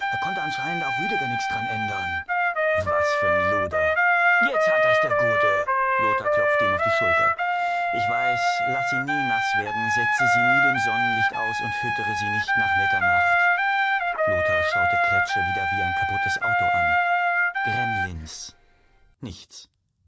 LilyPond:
\new Staff \with { instrumentName = "trumpet" } { \time 4/4 \tempo 4 = 106 g''1 | f''8 dis''8 d''4. dis''8 f''4 | dis''4 d''4 c''4 d''4 | e''4 f''2. |
g''4 gis''4 f''4 g''4 | gis''2 g''4 f''4 | g''8. f''16 dis''4 f''4 g''4~ | g''4 f''2 g''4 | }